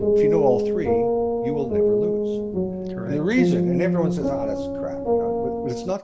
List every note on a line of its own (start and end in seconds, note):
0.00 0.85 G#3
0.85 1.69 A#3
1.69 2.53 G#3
2.53 3.36 F#3
3.36 4.20 F3
4.22 5.05 C#4
5.05 5.89 A#3